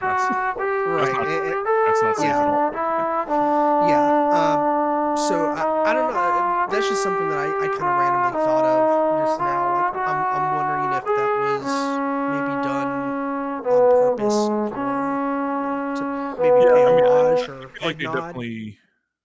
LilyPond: \new Staff \with { instrumentName = "trombone" } { \time 4/4 \tempo 4 = 110 fis'4 g'2 a'4 | d'4 e'4 d'2~ | d'2~ d'16 dis'4 f'8.~ | f'16 g'2 f'4 dis'8.~ |
dis'4~ dis'16 f'4 fis'4.~ fis'16~ | fis'16 gis'4 cis'2~ cis'8.~ | cis'4 b4 gis4 cis'4~ | cis'2 b2 | }